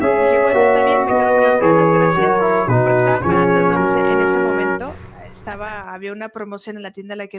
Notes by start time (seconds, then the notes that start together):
0.00 C#4 G#4 C#5 E5
0.53 A#3 F#4
1.08 B3 B4 D#5
1.59 E3 G#4 C#5
2.14 F#3 F#4 A#4
2.40 E4
2.67 B2 D#4 F#4 B4
3.20 F3 C#4 G#4 C#5
3.75 F#3 F#4 A#4